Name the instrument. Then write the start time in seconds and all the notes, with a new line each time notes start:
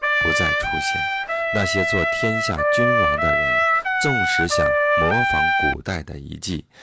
trumpet
0.02 D5
0.62 G5
1.28 E5
2.56 D5
3.17 E5
3.84 F#5
4.49 D5
5.10 G5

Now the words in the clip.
不再出现，那些做天下君王的人，纵使想模仿古代的遗迹，